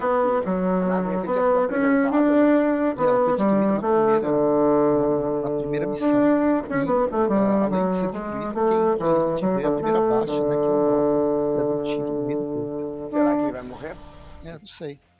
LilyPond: \new Staff \with { instrumentName = "bassoon" } { \time 4/4 \tempo 4 = 142 b4 fis2 b4 | cis'4 d'2 b4 | g4 a4 d2~ | d2~ d16 d'4. cis'16~ |
cis'16 b8 a8 g4 fis4 gis8.~ | gis16 a4 e4 fis8 d8 a8.~ | a16 d2.~ d8.~ | d2. d'4 | }